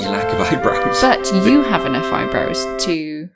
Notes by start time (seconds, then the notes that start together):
0.00 A3 A4 C5 F5
0.59 B3 G4 D5
1.17 C4 C5
1.23 E5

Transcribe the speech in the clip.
your lack of eyebrows. But you have enough eyebrows to.